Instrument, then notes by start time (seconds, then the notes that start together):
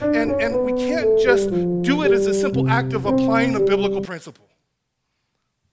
tuba
0.00 D4
0.27 C#4
0.51 B3
1.00 A3
1.26 G3
1.50 F3
2.03 G3
2.53 C3
3.07 C4
3.56 G3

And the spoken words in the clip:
and, and we can't just do it as a simple act of applying a biblical principle.